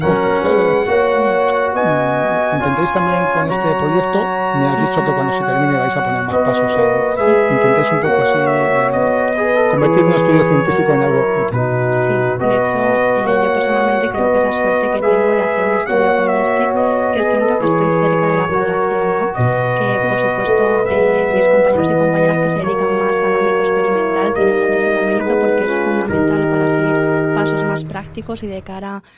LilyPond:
<<
  \new Staff \with { instrumentName = "trumpet" } { \time 4/4 \tempo 4 = 69 fis''2 gis''2 | ais''2~ ais''16 fis''4 dis''8.~ | dis''16 e''4 fis''8 e''8 dis''4 cis''8.~ | cis''4~ cis''16 b'4 dis''4 fis''8.~ |
fis''16 dis''4 e''4 fis''8 e''8 dis''8.~ | dis''16 cis''2 dis''4.~ dis''16 | e''4 dis''4 cis''2 | dis''4 b'4 ais'2 | }
  \new Staff \with { instrumentName = "horn" } { \time 4/4 ais'8 b'8 cis''4 dis''4 cis''4~ | cis''2.~ cis''16 b'8.~ | b'4~ b'16 cis''4. b'4~ b'16~ | b'16 ais'4 fis'4 b'4 cis''8.~ |
cis''16 b'2 cis''4. b'16~ | b'4~ b'16 ais'4 b'4.~ b'16~ | b'2 fis'4. e'8 | dis'4. f'8 g'2 | }
  \new Staff \with { instrumentName = "trombone" } { \time 4/4 cis'4 fis'2 f'4 | fis'1~ | fis'16 gis'4 fis'4. gis'16 a'16 gis'8.~ | gis'16 fis'8 e'8 dis'4 fis'4.~ fis'16~ |
fis'4~ fis'16 gis'4 fis'4. gis'16 | a'16 gis'4 fis'2~ fis'8. | b2 ais2~ | ais4 b8 cis'8 dis'2 | }
  \new Staff \with { instrumentName = "tuba" } { \time 4/4 fis8 gis8 ais4 b4 cis'4 | fis2.~ fis16 b8 ais16~ | ais16 gis4 ais4 b4 e8.~ | e16 fis4 b,4 b4 ais8.~ |
ais16 b4 gis4 ais4 b8.~ | b16 e4 fis4 b,8. b8 a8 | gis8 fis8 e4 fis2 | g4 gis4 dis2 | }
>>